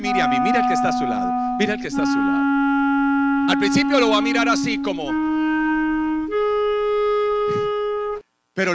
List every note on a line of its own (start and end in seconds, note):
0.00 1.89 B3
1.89 5.03 C#4
5.03 6.28 D#4
6.28 8.17 G#4